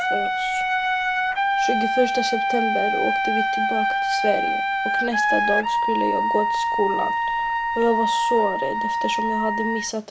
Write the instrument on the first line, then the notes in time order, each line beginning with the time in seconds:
trumpet
0.00 F#5
1.35 G5
5.10 G#5
5.62 A#5